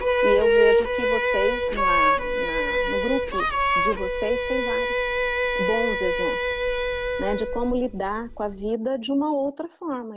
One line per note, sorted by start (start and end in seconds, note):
0.00 0.41 B4
0.41 0.84 A#4
0.84 1.72 B4
1.76 2.18 C#5
2.18 3.28 B4
3.31 3.40 C#5
3.40 3.51 D#5
3.51 3.95 C#5
3.96 7.71 B4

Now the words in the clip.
E eu vejo que vocês, na, na, no grupo de vocês, tem vários bons exemplos né, de como lidar com a vida de uma outra forma.